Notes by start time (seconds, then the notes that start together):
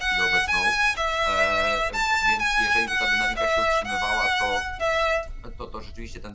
0.00 F#5
0.47 G#5
0.96 E5
1.92 A5
2.39 G#5
2.87 F#5
3.36 E5
3.84 F#5
4.79 E5